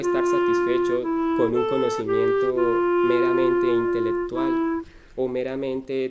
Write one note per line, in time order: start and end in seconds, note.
0.00 1.00 F4
1.00 1.51 E4
1.51 2.02 A4
2.05 2.54 G4
2.54 4.31 F4
4.31 4.81 E4